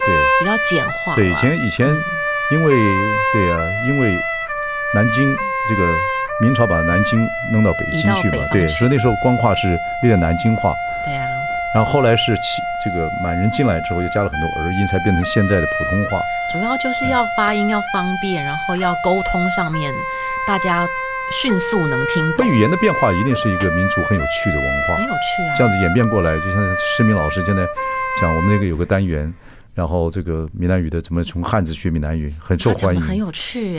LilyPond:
\new Staff \with { instrumentName = "trumpet" } { \time 4/4 \tempo 4 = 67 c''8 d''8 e''4 d''4 c''4 | e''4 d''4 c''4 d''4 | e''2 f''2~ | f''1 |
g''4 dis''4 f''2 | g''4 f''4 c''2 | ais'4 c''4 d''4 e''4 | f''4 d''2 c''4 | }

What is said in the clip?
对，比较简化。对，以前以前因为对啊，因为南京这个明朝把南京弄到北京去嘛，对，所以那时候官话是有点南京话。对呀。然后后来是起这个满人进来之后，又加了很多儿音，才变成现在的普通话。主要就是要发音要方便，然后要沟通上面大家迅速能听懂。语言的变化一定是一个民族很有趣的文化，很有趣啊。这样子演变过来，就像世明老师现在讲，我们那个有个单元，然后这个闽南语的怎么从汉字学闽南语，很受欢迎，很有趣。